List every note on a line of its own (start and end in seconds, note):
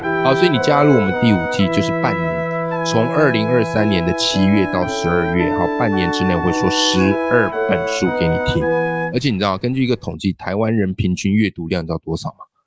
0.00 0.54 E3
0.00 1.10 E4
0.00 0.53 G4
0.00 0.53 G5
0.53 0.81 B3
0.53 1.07 C5
0.53 1.59 F#5
0.81 1.08 A3
1.08 1.62 B3
1.08 1.60 D#4
1.08 4.83 B4
1.59 3.75 E3
1.59 5.88 E4
1.59 2.66 E5
2.70 4.81 G#5
3.75 4.29 E4
4.33 4.86 D4
4.81 5.38 C#4
4.81 6.44 A4
4.81 5.35 G5
5.38 6.45 D4
5.38 6.97 A5
5.91 7.09 F#4
6.44 6.99 D#4
6.44 7.51 B4
6.97 7.52 E4
6.97 7.51 G#5
7.09 8.03 E4
7.51 8.05 A3
7.51 8.04 C#5
7.51 8.59 F#5
8.04 8.59 B3
8.04 8.58 D#4
8.04 9.11 B4
8.58 9.12 E3
8.58 9.11 B3
8.58 9.13 G#5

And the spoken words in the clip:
好，所以你加入我们第五季就是半年，从二零二三年的七月到十二月，好，半年之内我会说十二本书给你听。而且你知道，根据一个统计，台湾人平均阅读量你知道多少吗？